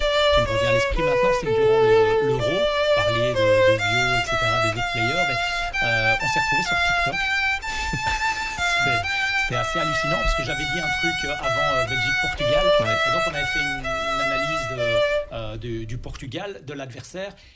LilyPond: \new Staff \with { instrumentName = "violin" } { \time 4/4 \tempo 4 = 126 d''4 cis''4 b'4 a'4~ | a'4 d''2 c''4 | f''4 e''4 f''2 | g''4 a''4 f''4 g''4 |
a''2 f''4 g''4 | e''2 fis''2 | e''4 fis''4 d''4 e''4 | fis''4 e''2 d''4 | }